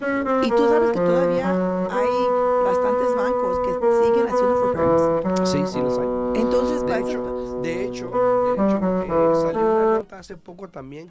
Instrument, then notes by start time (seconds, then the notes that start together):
bassoon
0.01 C#4
0.24 C4
0.48 A#3
0.94 F3
1.42 F#3
1.91 B3
3.80 A#3
4.28 B3
4.74 E3
5.23 F#3
5.70 B2
8.11 B3
8.56 G3
8.80 F#3
9.08 E3
9.52 A3